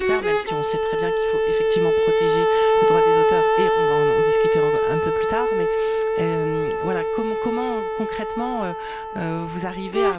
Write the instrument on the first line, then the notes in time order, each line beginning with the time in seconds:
violin
0.00 F#4
0.22 G#4
0.46 A4
9.93 G4